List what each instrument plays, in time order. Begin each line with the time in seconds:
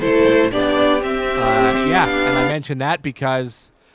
0.00 cello A3, viola E4, violin A4 C5
0.51 cello B3, viola D4, violin G4 D5
1.00 viola C4, cello C4, violin E5
2.01 cello B3, viola D4, violin F5